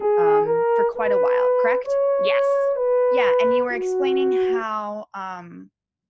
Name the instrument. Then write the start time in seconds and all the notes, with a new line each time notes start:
horn
0.00 G#4
0.46 A#4
0.95 B4
1.85 C#5
2.76 B4
3.70 F#4